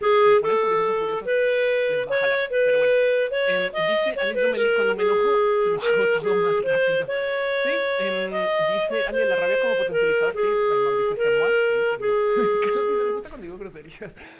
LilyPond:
\new Staff \with { instrumentName = "clarinet" } { \time 4/4 \tempo 4 = 145 gis'4 a'2 b'4~ | b'4 cis''4 b'2 | cis''4 dis''4 cis''8 b'8 ais'4 | gis'2 ais'4 gis'4 |
c''4 cis''2. | dis''4. cis''8 c''2 | ais'4 gis'2 ais'4~ | ais'4 gis'2. | }